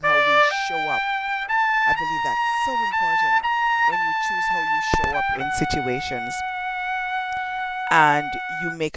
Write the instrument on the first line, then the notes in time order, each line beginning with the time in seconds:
trumpet
0.02 D5
0.50 G5
1.48 A5
1.96 A#5
2.92 A5
3.42 A#5
3.91 A5
5.13 G5
5.39 F#5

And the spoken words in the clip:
how we show up. I believe that's so important when you choose how you show up in situations and you make